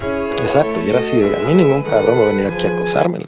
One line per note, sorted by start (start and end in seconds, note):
0.00 0.31 C#4
0.00 0.92 E4
0.00 0.61 G#4
0.00 0.91 C#5
0.34 0.61 B3
0.61 1.23 A3
0.61 1.23 A4
0.91 1.22 F#4
0.91 1.20 D#5
1.20 1.86 G#3
1.20 1.83 G#4
1.20 3.07 B4
1.20 1.82 E5
1.83 2.47 D#3
1.83 2.45 A4
1.83 2.46 F#5
2.47 3.07 F3
2.47 3.07 G#4
2.47 3.07 G#5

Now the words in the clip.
Exacto, y era así de, a mí ningún cabrón va a venir aquí a acosarme,